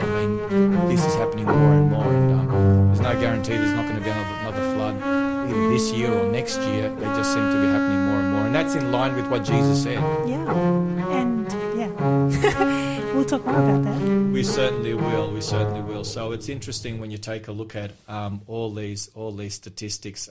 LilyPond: \new Staff \with { instrumentName = "double bass" } { \time 4/4 \tempo 4 = 120 gis4 g8 f8 dis4 d4 | c4 g,4 c'4 d'4 | dis'4 c'4 cis'4 a4 | ais4 c'4 cis'2~ |
cis'2. cis4 | dis4 f4 fis4 gis4 | cis4 cis'4 gis4 cis4 | g4 gis4 dis4 gis,4 | }